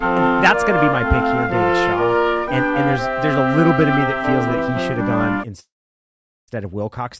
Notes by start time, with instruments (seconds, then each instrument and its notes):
0.00 bassoon F3, clarinet C4, oboe F4, flute A4
0.46 bassoon A#3, clarinet A#3
0.52 flute D5
0.99 bassoon A3, clarinet C4, flute F5
1.48 bassoon F3, clarinet F4, oboe A4
1.96 bassoon A#3, oboe A#4, flute D5
2.44 bassoon B3, clarinet D4, flute G5
2.53 oboe G4
2.73 flute F5
2.97 bassoon C4, clarinet C4, flute E5
3.98 bassoon C3
4.22 bassoon D3
4.44 bassoon E3
4.73 bassoon F3
4.93 bassoon G3, clarinet D4, flute D5
5.17 oboe F4